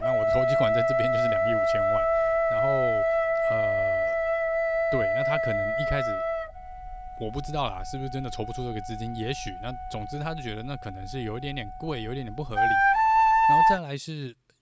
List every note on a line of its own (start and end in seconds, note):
0.00 6.47 E5
6.47 12.54 F#5
12.54 12.94 G5
12.94 13.75 A5